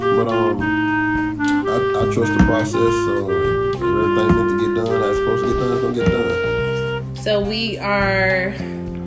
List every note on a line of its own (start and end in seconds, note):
0.00 0.26 G4
0.28 0.55 F4
0.58 1.35 D#4
1.35 1.62 D4
1.62 2.16 G4
2.18 2.69 D#4
2.69 3.23 F4
3.24 3.78 G4
3.78 4.86 F4
4.86 5.95 G4
5.96 7.02 A#4